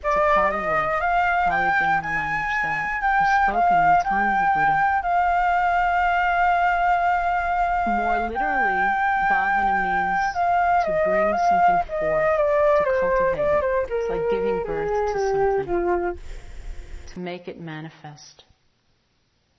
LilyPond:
\new Staff \with { instrumentName = "flute" } { \time 4/4 \tempo 4 = 119 d''4 dis''4 f''4 g''4 | gis''2 g''4 f''4 | g''2 f''2~ | f''1~ |
f''8 g''2.~ g''8~ | g''8 f''4 dis''4 f''4 dis''8~ | dis''8 d''4 c''4 d''8 c''8 ais'8~ | ais'4 gis'4 g'4 f'4 | }